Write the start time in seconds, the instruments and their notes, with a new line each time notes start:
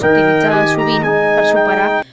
0.00 tuba D#3, trombone A#4, horn D#5, trumpet G5
0.50 trombone G4, trumpet G#5
0.78 trumpet A#5
1.01 tuba G#3, trombone D#4, trumpet G#5
1.55 trumpet G5